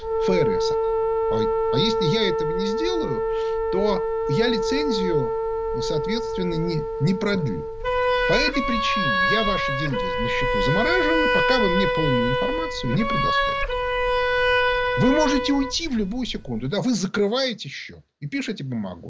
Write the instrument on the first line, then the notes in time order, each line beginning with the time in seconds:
oboe
0.00 A4
7.83 B4
8.53 C#5
9.92 B4
12.98 C#5
13.68 B4